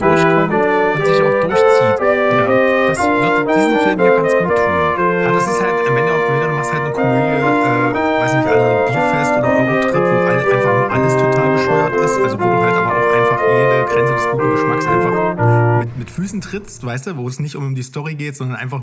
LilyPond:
<<
  \new Staff \with { instrumentName = "trumpet" } { \time 4/4 \tempo 4 = 121 b'4 d''2 fis''4 | d''4 dis''4 f''4 g''4 | f''8 dis''8 d''4 c''4 d''4~ | d''2 f''2 |
g''4 f''2 dis''4 | d''2 c''2~ | c''4 f''4 d''4 dis''4 | d''4 c''2 ais'4 | }
  \new Staff \with { instrumentName = "horn" } { \time 4/4 g'4 a'4 b'4 c''4 | d''4 c''4 ais'2 | c''4 ais'4 a'4 ais'4~ | ais'1~ |
ais'4 c''4 d''4. c''8~ | c''4 b'4 g'2 | f'8 g'8 a'4 ais'4 c''4 | ais'2 a'4 f'4 | }
  \new Staff \with { instrumentName = "trombone" } { \time 4/4 e'4 d'4 g'4 a'4 | g'2 f'4 dis'8 d'8 | c'4 f'2.~ | f'2 dis'4 f'4 |
dis'2 d'4 dis'8 g'8 | gis'4 g'8 f'8 dis'4. d'8 | c'4 f'2.~ | f'4 g'4 f'8 dis'8 d'4 | }
  \new Staff \with { instrumentName = "tuba" } { \time 4/4 e4 fis4 g4 a4 | b4 c'4 d'4 dis'4 | a4 ais4 f4 ais4~ | ais2 c'4 d'4 |
dis'4 a4 b4 c'4 | f4 g4 c4 c'8 ais8 | a8 g8 f4 ais4 a4 | ais4 dis4 f4 ais,4 | }
>>